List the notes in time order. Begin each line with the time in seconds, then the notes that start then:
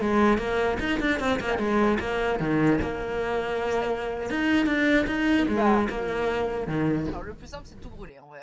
0.00 G#3
0.37 A#3
0.79 D#4
1.00 D4
1.19 C4
1.39 A#3
1.58 G#3
1.99 A#3
2.39 D#3
2.81 A#3
4.29 D#4
4.66 D4
5.07 D#4
5.48 G#3
5.89 A#3
6.67 D#3